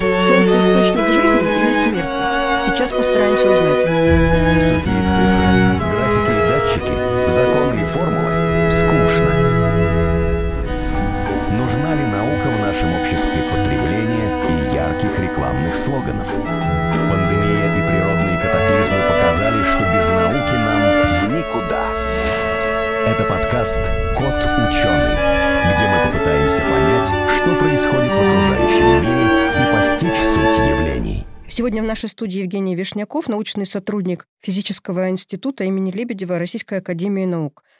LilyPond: <<
  \new Staff \with { instrumentName = "violin" } { \time 4/4 \tempo 4 = 62 cis''8 dis''8 e''8 gis''8 fis''4 dis''4 | gis''4 fis''4 e''4 dis''4 | e''2. fis''4~ | fis''1~ |
fis''4 e''2.~ | e''4 f''4 e''2~ | e''4 fis''4 gis''4 a''4~ | a''4 ais''8 a''8 g''4 a''4 | }
  \new Staff \with { instrumentName = "violin" } { \time 4/4 a'4 b'4 cis''4 b'4~ | b'4 ais'4 b'2~ | b'1~ | b'1~ |
b'2. cis''8 d''8 | e''4 d''4 cis''2~ | cis''4 d''2 e''4 | d''2 cis''8 d''8 cis''4 | }
  \new Staff \with { instrumentName = "viola" } { \time 4/4 fis'4 e'8 dis'8 cis'4 fis'4 | e'8 dis'8 cis'4 gis'4 fis'4 | gis'2. dis'4~ | dis'1~ |
dis'4 gis'2 a'4~ | a'1~ | a'2 b'4 a'8 g'8 | fis'4 g'8 f'8 e'8 d'8 e'4 | }
  \new Staff \with { instrumentName = "cello" } { \time 4/4 fis4 gis4 ais4 b4 | e4 fis4 gis8 ais8 b4 | e2. b4~ | b1~ |
b4 e2 a8 b8 | cis'8 a8 d'4 a2~ | a4 d'4 cis'8 b8 cis'4 | d'4 g8 a8 ais4 a4 | }
>>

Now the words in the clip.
Солнце– источник жизни или смерти? Сейчас постараемся узнать. Сухие цифры, графики и датчики, законы и формулы– скучно. Нужна ли наука в нашем обществе потребления и ярких рекламных слоганов? Пандемия и природные катаклизмы показали, что без науки нам в никуда. Это подкаст «Кот ученый», где мы попытаемся понять, что происходит в окружающем мире и постичь суть явлений– Сегодня в нашей студии Евгений Вишняков, научный сотрудник физического института имени Лебедева Российской академии наук.